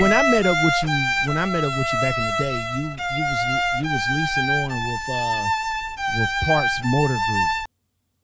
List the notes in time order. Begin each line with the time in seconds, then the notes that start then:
0.00 E5
0.41 F5
0.86 G5
1.27 E5
2.97 F5
3.83 G5
4.69 A5
5.97 G5
6.82 A5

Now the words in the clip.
when I met up with you when I met up with you back in the day, you you was you was leasing on with uh with Parts Motor Group.